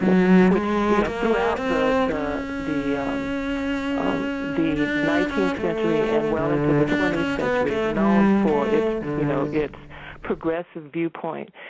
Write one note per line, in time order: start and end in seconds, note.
0.00 0.52 F#3
0.52 1.05 G#3
1.06 1.57 A#3
1.57 2.10 C4
2.11 4.76 C#4
4.76 5.29 D4
5.29 5.56 C#4
5.57 6.37 A3
6.37 6.88 D3
6.88 7.14 D4
7.14 7.39 C#4
7.39 7.66 B3
7.69 7.95 A3
7.95 8.48 G3
8.49 9.01 A3
9.01 9.54 D3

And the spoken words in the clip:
which you know, throughout the the the um, um, the 19th century and well into the 20th century is known for its you know its progressive viewpoint.